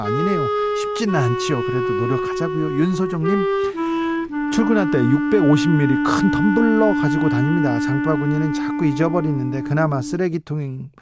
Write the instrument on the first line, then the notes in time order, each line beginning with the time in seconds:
clarinet
0.02 G#4
1.04 F#4
3.21 G4
3.73 E4
4.28 D4